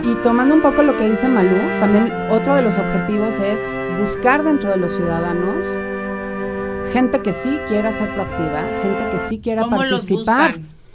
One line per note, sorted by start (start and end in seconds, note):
0.00 0.53 A#3
0.00 1.06 D4
0.00 1.02 F4
0.00 1.03 D5
0.55 1.06 A3
1.02 2.07 G3
1.02 2.09 G4
1.02 2.06 A#4
1.02 2.06 E5
2.06 3.11 F3
2.06 4.16 C4
2.06 3.10 A4
2.06 3.11 F5
3.11 4.15 C3
3.11 8.29 G4
3.11 4.14 E5
4.16 7.25 G3
4.16 7.24 B3
4.16 7.25 D5
7.24 9.31 C4
7.24 8.28 C4
7.24 8.28 E5
8.29 9.31 A3
8.29 9.31 A4
8.29 9.31 F5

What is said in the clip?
Y, y, tomando un poco lo que dice Malú, también otro de los objetivos es buscar dentro de los ciudadanos gente que sí quiera ser proactiva, gente que sí quiera participar.